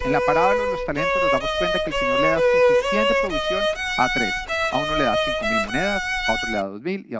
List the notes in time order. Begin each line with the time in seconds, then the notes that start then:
0.00 B4
0.96 C#5
1.40 D#5
1.91 C#5
2.36 B4
2.81 C#5
3.29 D#5
3.75 F#5
4.48 E5
4.71 D#5
5.42 E5
5.68 F#5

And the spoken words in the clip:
En la parábola de los talentos nos damos cuenta que el Señor le da suficiente provisión a tres. A uno le da cinco mil monedas, a otro le da dos mil y a